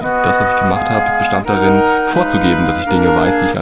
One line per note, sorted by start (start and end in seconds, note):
0.00 0.71 B3
0.00 1.42 B3
0.00 0.73 F#4
0.00 0.71 D#5
0.71 1.46 G#3
0.71 1.44 G#4
0.71 1.42 F5
1.44 2.12 D#3
1.44 2.84 D#4
1.44 2.14 A#4
1.44 2.14 F#5
2.12 2.83 G#3
2.12 2.85 B4
2.12 3.55 F5
2.84 3.55 A#3
2.84 3.55 D4
2.84 3.21 A#4
3.23 3.55 G#4